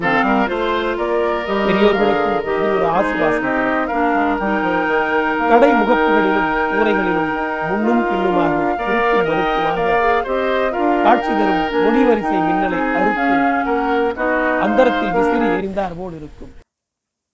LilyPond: <<
  \new Staff \with { instrumentName = "flute" } { \time 4/4 \tempo 4 = 123 f''4 c''4 d''4 dis''4 | f''4 dis''4 c''8 d''8 dis''4 | f''4 g''2 f''4 | g''1 |
f''2. g''4 | f''4 dis''4 f''4 g''4 | gis''4 g''4 gis''4 f''4 | fis''4 dis''4 f''2 | }
  \new Staff \with { instrumentName = "oboe" } { \time 4/4 a'8 ais'8 c''4 ais'2~ | ais'2 gis'4 g'4 | ais'1~ | ais'1~ |
ais'2 d''4 dis''4 | d''4 c''4 ais'2~ | ais'2 gis'2 | ais'4 fis'4 c''4 ais'8 gis'8 | }
  \new Staff \with { instrumentName = "clarinet" } { \time 4/4 c'4 f'2 g'4 | gis'4 g'4 dis'2 | d'4 dis'2~ dis'8 d'8 | dis'1 |
f'2 ais'2~ | ais'8 gis'8 g'4 f'4 dis'4 | d'4 dis'2 cis'4~ | cis'4 dis'2 d'4 | }
  \new Staff \with { instrumentName = "bassoon" } { \time 4/4 f8 g8 a4 ais4 g4 | d4 dis4 gis8 ais8 c'4 | ais8 gis8 g8 f8 dis4 ais4 | dis2. dis'4~ |
dis'4 d'4 ais4 dis'4 | ais4 c'4 d'4 dis'4 | ais4 dis'4 c'4 cis'4 | ais4 b4 gis4 ais4 | }
>>